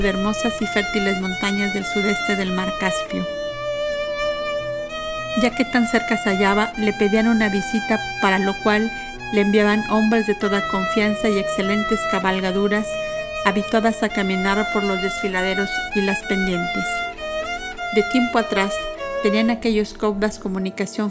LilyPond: \new Staff \with { instrumentName = "violin" } { \time 4/4 \tempo 4 = 98 dis''4 f''4 fis''4 f''4 | dis''4 d''2. | dis''4 f''2 g''4~ | g''2. gis''4~ |
gis''4 e''4 dis''4 e''4 | dis''2. f''4~ | f''4 fis''4 gis''8 fis''8 f''4 | dis''8 f''16 fis''16 f''4 dis''4 cis''4 | }